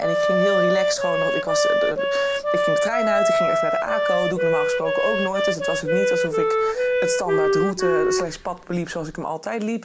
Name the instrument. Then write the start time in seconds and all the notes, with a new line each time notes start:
clarinet
0.00 D5
0.97 C#5
1.45 D5
1.95 C#5
2.43 D5
2.90 E5
3.86 D5
4.35 B4
4.83 C#5
5.32 D5
5.59 C#5
5.85 B4
6.30 A4
6.75 B4
7.25 G4
7.76 F#4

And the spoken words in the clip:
En ik ging heel relaxed gewoon. Ik, was, ik ging de trein uit, ik ging even naar de ACO. doe ik normaal gesproken ook nooit. Dus het was ook niet alsof ik het standaard route slash pad beliep zoals ik hem altijd liep.